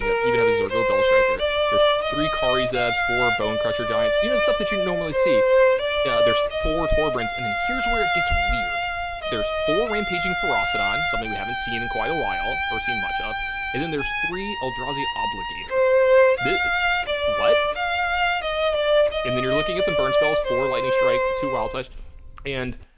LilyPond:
\new Staff \with { instrumentName = "violin" } { \time 4/4 \tempo 4 = 88 ais'4 c''4 d''4 dis''4 | f''4 d''2~ d''8 c''8~ | c''8 d''4 dis''4 f''4.~ | f''4. dis''4 f''4.~ |
f''8 g''2.~ g''8~ | g''8 gis''8 ais''2 c''4 | f''4 d''4 f''4 dis''8 d''8 | dis''4 d''4 c''2 | }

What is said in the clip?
You have even have a Zurgo Bellstriker. There's three Kari Zevs, four Bonecrusher Giants. You know the stuff that you normally see. Uh, there's four Torbrans, and then here's where it gets weird. There's four Rampaging Ferocidon, something we haven't seen in quite a while or seen much of, and then there's three Eldrazi Obligator. Thi- what? and then you're looking at some burn spells, four lightning strike, two wild slash, and